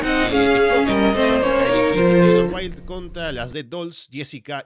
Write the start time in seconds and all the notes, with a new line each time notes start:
0.00 C4 D#4 D#5 F#5
0.30 C#4 G#4 F5
0.86 G3 A#4 D#5
1.14 A3 C4 C5
1.40 A#3 C#4 C#5
1.68 D#4 A#4
1.94 F3 F4 C5
2.22 A4